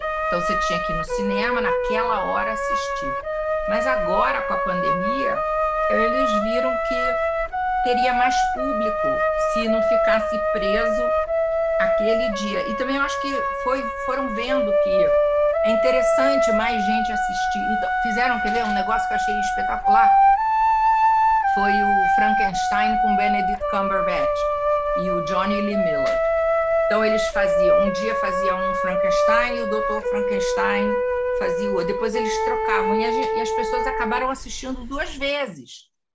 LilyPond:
\new Staff \with { instrumentName = "flute" } { \time 4/4 \tempo 4 = 56 dis''4 b'4 cis''4 dis''4 | cis''4 dis''4 e''4 fis''4 | dis''4 e''8 dis''4 e''4 cis''8~ | cis''4. d''4 e''4 fis''8~ |
fis''2~ fis''8 g''8 a''4 | g''4 fis''4 d''2 | e''4. d''8 cis''4 d''8 cis''8 | b'2 a'2 | }